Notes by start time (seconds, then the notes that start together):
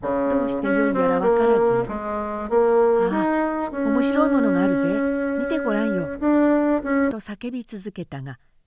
0.02 C#3
0.62 C#4
0.93 C4
1.21 A#3
1.88 G#3
2.49 A#3
3.10 D#4
3.71 C#4
6.20 D4
6.83 C#4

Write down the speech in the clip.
どうしてよいやら分からずに「ああ面白いものがあるぜ。見てごらんよ」と叫び続けたが